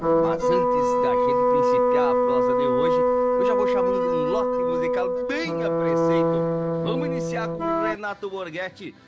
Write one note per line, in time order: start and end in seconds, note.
0.00 0.36 E3
0.39 5.44 B3
5.44 7.58 E3
7.58 7.94 E4